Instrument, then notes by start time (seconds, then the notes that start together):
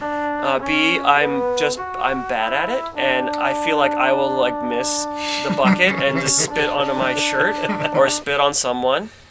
trombone
0.00 D4
0.59 C#4
1.18 B3
1.76 F#4
2.39 E4
2.94 D4
5.87 C#4
6.49 D4